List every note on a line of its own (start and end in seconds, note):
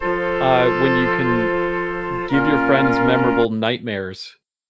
0.00 2.30 F3
0.00 2.32 F4
0.00 2.31 A4
0.00 2.28 C5
2.28 3.45 A#2
2.28 3.45 C#4
2.28 3.45 F4
2.28 3.44 A#4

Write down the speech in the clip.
Uh when you can give your friends memorable nightmares